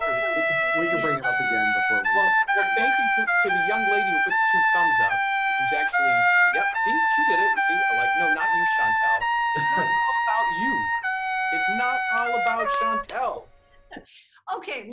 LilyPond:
\new Staff \with { instrumentName = "trumpet" } { \time 4/4 \tempo 4 = 147 e''2. fis''4~ | fis''4 a''4 g''2 | f''8 g''2 a''4.~ | a''8 g''2 f''4. |
g''8 a''2 g''4.~ | g''8 a''2 ais''4.~ | ais''2. fis''4~ | fis''2 f''8. dis''16 cis''4 | }